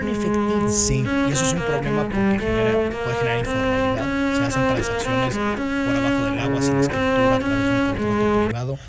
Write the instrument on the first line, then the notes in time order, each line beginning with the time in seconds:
cello
0.00 G#3
1.05 C#4
1.34 C4
1.56 A#3
1.83 G#3
2.12 G3
2.39 A3
2.91 A#3
3.45 C4
3.98 C#4
4.50 C4
4.79 A#3
5.04 C4
5.31 G#3
5.57 C#4
6.37 C#3
6.91 C4
7.41 C#4
7.97 G#3